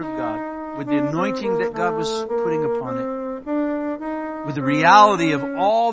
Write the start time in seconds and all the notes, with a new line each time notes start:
0.00 D#4
0.85 D4
1.15 C4
1.42 A#3
1.72 A3
2.27 A#3
2.83 C4
3.45 D4
3.99 D#4
4.59 C4
5.14 C#4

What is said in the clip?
of God with the anointing that God was putting upon it, with the reality of all